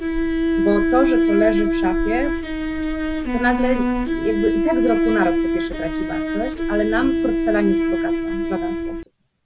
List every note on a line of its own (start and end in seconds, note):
0.00 2.43 E4
2.43 3.24 D#4
3.24 4.06 B3
4.06 5.71 E4
5.72 6.54 D#4
6.57 9.03 E4